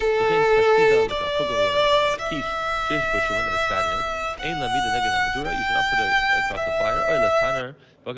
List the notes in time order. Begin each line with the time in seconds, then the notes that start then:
0.00 A4
1.09 D5
2.18 E5
4.38 F#5
5.44 G5
6.56 E5